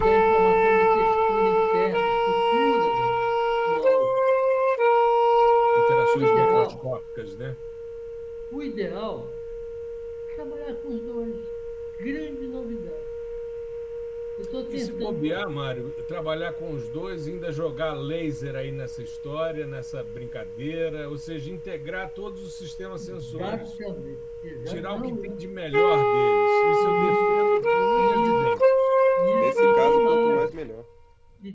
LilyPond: \new Staff \with { instrumentName = "saxophone" } { \time 4/4 \tempo 4 = 63 a'2 ais'2 | c''4 ais'4. a'8 ais'4~ | ais'1~ | ais'1~ |
ais'1~ | ais'1~ | ais'2. gis'4~ | gis'4 ais'4 c''4 ais'4 | }